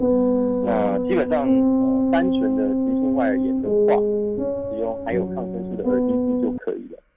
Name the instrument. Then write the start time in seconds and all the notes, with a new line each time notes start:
tuba
0.00 B3
1.43 C4
3.65 G#3
4.37 C#4
5.11 F#3
5.83 B3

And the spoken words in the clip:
嗯，那基本上呃，单纯的急性外耳炎的话，使用含有抗生素的耳滴剂就可以了。